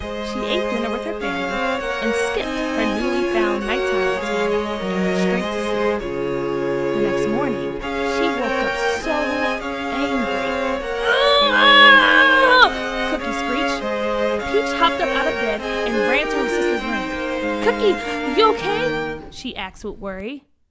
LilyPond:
<<
  \new Staff \with { instrumentName = "violin" } { \time 4/4 \tempo 4 = 100 dis''2 f''4 fis''4 | gis''2 fis''4 f''8 dis''8~ | dis''2 cis''2~ | cis''4 f''4 g''4 gis''4 |
f''2 fis''4 gis''4~ | gis''4 fis''4 f''4 dis''4 | f''4 g''4 gis''4 g''4~ | g''4 f''2 g''4 | }
  \new Staff \with { instrumentName = "violin" } { \time 4/4 c''2 cis''2 | dis''4 cis''2.~ | cis''4 c''4 gis'2~ | gis'4 cis''2 dis''4 |
cis''2. c''4 | cis''4 dis''4 cis''4 c''4 | cis''2 dis''8 c''8 ais'4 | c''2 ais'2 | }
  \new Staff \with { instrumentName = "viola" } { \time 4/4 gis'2. ais'4 | dis'4 f'4 fis'4 gis'4 | ais'4 gis'4 f'2~ | f'4 gis'4 ais'4 gis'4~ |
gis'2 ais'4 dis'4~ | dis'4 gis'2.~ | gis'4 ais'4 gis'4 g'8 f'8 | dis'2 d'4 ais4 | }
  \new Staff \with { instrumentName = "cello" } { \time 4/4 gis2 cis'8 c'8 ais4 | c'4 cis'8 c'8 ais4 gis4 | fis4 gis4 cis2~ | cis4 cis'4 c'8 ais8 c'4 |
cis'4 c'4 ais4 gis4 | ais4 c'4 cis'4 gis4 | cis'4 c'8 ais8 c'8 d'8 dis'8 d'8 | c'8 ais8 gis4 ais4 dis4 | }
>>